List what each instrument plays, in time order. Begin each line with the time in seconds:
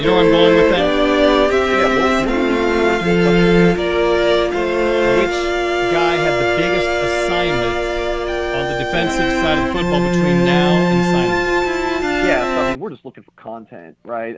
0.00 cello A3, viola E4, violin A4 C5
0.74 cello B3, viola D4, violin G4 D5
1.49 cello C4, viola C4, violin E5
2.26 cello A3, violin F4 F5
3.00 cello F3, viola F4, violin A4
3.75 cello A#3, violin A#4 D5
4.51 cello A3, violin C5 F5
5.26 cello A#3, violin D5
8.27 violin G5
9.01 cello C4, viola E4, violin C5
9.74 cello F3, viola F4, violin A5
11.27 cello F4
11.65 cello E4
12.01 cello D4, violin F5
12.38 cello C4, violin E5